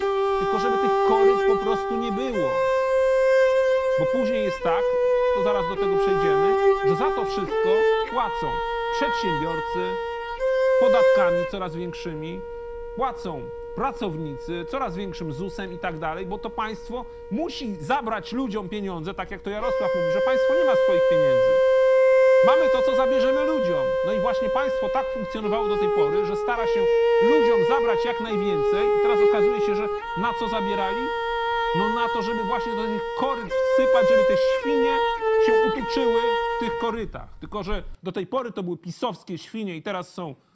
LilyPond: \new Staff \with { instrumentName = "violin" } { \time 4/4 \tempo 4 = 52 g'2 c''2 | b'4 g'4. a'8 ais'4~ | ais'4 c''4 ais'2~ | ais'1~ |
ais'4 c''2.~ | c''2 gis'4 ais'4~ | ais'8 gis'4. ais'2~ | ais'4 c''4 ais'8 a'8 ais'4 | }